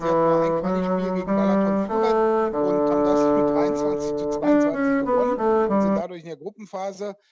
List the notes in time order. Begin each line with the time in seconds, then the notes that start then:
0.00 E3
0.61 F#3
1.25 G3
1.88 A3
2.51 D3
4.41 D4
4.72 C#4
5.04 B3
5.37 A3
5.68 G3